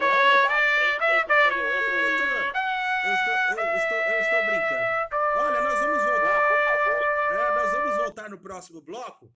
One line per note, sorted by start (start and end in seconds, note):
0.00 0.49 C#5
0.49 0.99 D5
1.00 1.25 E5
1.28 1.50 D5
1.50 2.52 C#5
2.54 3.55 F#5
3.56 5.09 E5
5.11 8.12 D5